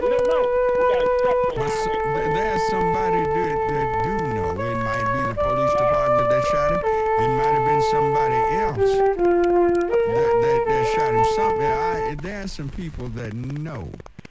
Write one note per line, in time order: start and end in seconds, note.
0.00 1.52 B4
1.56 4.57 A4
4.57 5.33 C#5
5.36 6.83 D5
6.83 8.72 A4
8.76 9.14 G4
9.16 9.89 F4
9.89 10.65 A#4
10.65 12.17 A4